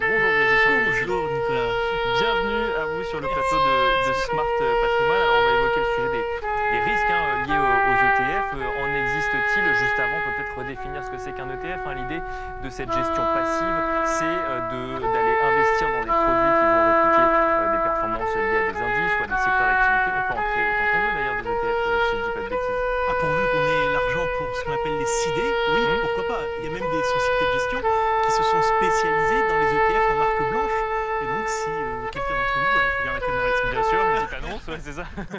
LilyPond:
\new Staff \with { instrumentName = "oboe" } { \time 4/4 \tempo 4 = 56 a'4 ais'2 c''4 | ais'2 gis'4 g'4 | gis'2 fis'2 | e'2 a'4 e'4~ |
e'4 a'8 gis'8 fis'4 gis'4 | ais'4 b'2 ais'4~ | ais'4 b'4 a'2~ | a'2 cis''4 b'8 a'8 | }